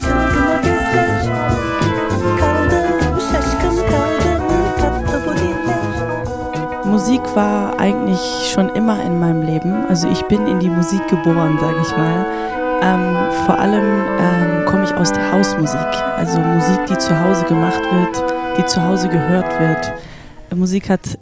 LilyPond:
<<
  \new Staff \with { instrumentName = "flute" } { \time 4/4 \tempo 4 = 96 e''4 f''4 e''8 d''8 c''4 | b'4 a'4 e''4 fis''4 | gis''2 fis''2~ | fis''1~ |
fis''4 gis''2 fis''4~ | fis''4 g''4 c''4 d''4 | b'4 e''4 fis''4 e''4 | fis''8 g''16 a''16 fis''2 e''4 | }
  \new Staff \with { instrumentName = "oboe" } { \time 4/4 g'4 a'4 b'4. a'8~ | a'8 gis'8 e'4 cis''4 b'4~ | b'1~ | b'1~ |
b'2 cis''2 | b'2 a'2 | g'4 b'4 a'4 g'4 | c''4 b'4. a'8 gis'4 | }
  \new Staff \with { instrumentName = "clarinet" } { \time 4/4 c'2 b8 e'4 f'8~ | f'8 e'16 b16 cis'4 a'4 fis'4 | e'2 dis'2~ | dis'2.~ dis'8 e'8 |
fis'8 dis'8 e'2. | dis'4 e'2 d'4~ | d'4 b4 c'8 d'8 e'4~ | e'2 dis'4 b4 | }
  \new Staff \with { instrumentName = "bassoon" } { \time 4/4 c'8 b8 a4 gis4 a8 f8 | d8 e8 a,4 a4 dis'4 | e8 fis8 gis8 e8 b2~ | b2.~ b8 cis'8 |
dis'8 b8 e'8 dis'8 cis'8 b8 a4 | b4 e4 a8 g8 fis4 | g4 gis4 a8 b8 c'8 b8 | a4 b4 b,4 e4 | }
>>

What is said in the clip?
çılgın o gözler Kaldım şaşkın kaldım tatlı bu diller Musik war eigentlich schon immer in meinem Leben. Also ich bin in die Musik geboren, sage ich mal. Ähm, vor allem ähm, komme ich aus der Hausmusik, also Musik, die zu Hause gemacht wird, die zu Hause gehört wird. Musik hat